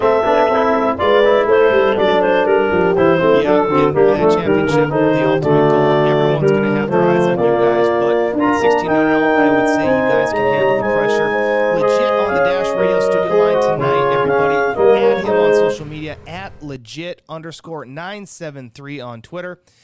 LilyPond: <<
  \new Staff \with { instrumentName = "clarinet" } { \time 4/4 \tempo 4 = 122 e''2 d''4 c''4 | d''8 c''8 ais'4 c''4 a'4 | g'8 a'8 ais'4 c''4 d''4~ | d''4 ais'4 c''4 d''4~ |
d''4 ais''4 g''2 | gis''4 ais''4 gis''2 | dis''4 f''8 dis''2~ dis''8 | cis''4 f''4 dis''8 cis''8 c''4 | }
  \new Staff \with { instrumentName = "horn" } { \time 4/4 a'2 b'4 a'4~ | a'4. g'4 e'8 d'8 fis'8 | d'4 g'8 ais'8 a'8 g'8 fis'4~ | fis'4 d'4 f'2~ |
f'4 ais'2. | c''4 cis''4 c''8 ais'8 c''4~ | c''4 cis''2 c''4 | gis'2 ais'4 gis'4 | }
  \new Staff \with { instrumentName = "trombone" } { \time 4/4 c'8 d'8 e'4 f'8 e'4. | d'2 e'8 c'8 d'8 c'8 | ais8 a8 g8 ais8 dis'4 a4~ | a4 g4 a4 ais4~ |
ais4 f'8 d'8 dis'2~ | dis'1 | gis'2 ais'4 gis'8 fis'8 | f'4 cis'4 ais4 dis'4 | }
  \new Staff \with { instrumentName = "tuba" } { \time 4/4 a8 b8 c'4 gis4 a8 g8 | fis4 g8 f8 e8 a8 fis8 d8 | g8 f8 dis8 d8 dis4 d4~ | d4 g4 f4 ais4~ |
ais4 d'8 ais8 dis'4 d'4 | c'8 ais8 gis8 g8 gis2~ | gis4 cis'4 fis4 gis4 | cis4 cis'4 g4 gis4 | }
>>